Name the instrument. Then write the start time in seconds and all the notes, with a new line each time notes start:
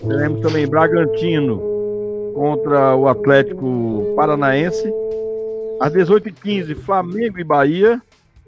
tuba
0.02 A2
0.77 A3
1.56 G#3
2.34 A3
3.12 G#3
3.47 F#3
3.92 G#3
4.66 A3